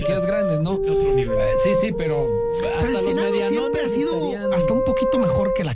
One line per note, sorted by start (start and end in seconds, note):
0.00 0.62 D5
0.66 1.26 G4
1.26 1.88 C5
1.91 4.40 A#4
4.40 5.65 C5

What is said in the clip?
aquellos es grandes, ¿no? de otro nivel. Eh, sí, sí, pero hasta Pero el los Senado siempre ha sido estarían- hasta un poquito mejor que la